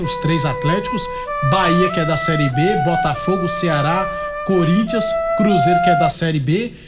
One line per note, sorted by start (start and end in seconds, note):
0.01 1.26 B4
1.26 1.88 D5
1.88 2.51 E5
2.51 3.13 F#5
3.13 4.85 D5
4.86 5.48 E5
5.48 6.11 F5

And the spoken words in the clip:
Os três Atléticos, Bahia, que é da Série B, Botafogo, Ceará, Corinthians, Cruzeiro, que é da Série B,